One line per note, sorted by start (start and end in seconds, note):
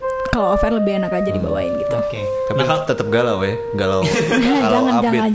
0.00 0.36 C5
0.36 0.71 D5
0.71 1.43 D#5
1.44 2.15 D5
2.15 2.86 C5
2.87 5.01 A#4